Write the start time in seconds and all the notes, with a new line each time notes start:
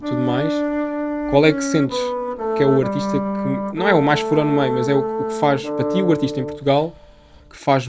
0.00 D4
1.40 C#4
1.88 B3
2.37 A3
2.80 G3
3.75 A3
5.62 D3